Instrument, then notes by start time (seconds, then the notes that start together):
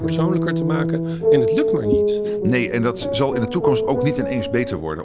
tuba
0.00 E3
1.21 A3
1.81 G#3
2.40 F#3
3.00 C#4
3.31 B3
3.60 A3
3.94 B3
4.18 C#4